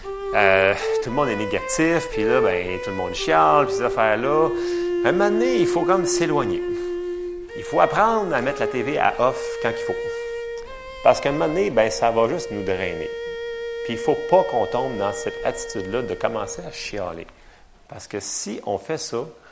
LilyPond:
\new Staff \with { instrumentName = "viola" } { \time 4/4 \tempo 4 = 114 g'4. a'8 b'4 c''8 b'8 | a'4 b'4 g'2 | f'1~ | f'2~ f'16 ais'4 gis'8.~ |
gis'4~ gis'16 ais'2~ ais'8.~ | ais'16 c''2 ais'4.~ ais'16~ | ais'1~ | ais'1 | }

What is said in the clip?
euh, tout le monde est négatif, puis là, ben, tout le monde chiale, puis ces affaires-là. Un moment donné, il faut comme s'éloigner. Il faut apprendre à mettre la TV à off quand il faut. Parce qu'à un moment donné, ben, ça va juste nous drainer. Puis il ne faut pas qu'on tombe dans cette attitude-là de commencer à chialer. Parce que si on fait ça,